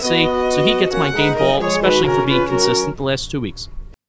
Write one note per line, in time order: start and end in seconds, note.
0.00 0.90 B3
0.00 0.92 B3
0.00 1.14 F#4
0.00 0.90 D#5
0.90 1.12 A#3
0.90 1.13 C#4
0.90 1.35 F#5
1.12 1.34 G#3
1.12 1.58 D#4
1.12 1.34 B4
1.34 1.58 F#3
1.34 1.56 A#4
1.34 1.60 D#5
1.58 1.80 F3
1.58 2.03 G#3
1.58 1.82 G#4
1.58 1.82 C#5
1.80 2.02 D#3
1.80 2.26 F#4
1.80 2.04 B4
2.02 2.47 C#3
2.02 2.94 C#4
2.02 2.27 A#4
2.27 2.48 F4
2.27 2.49 B4
2.48 2.94 F#3
2.48 2.93 F#4
2.48 2.93 A#4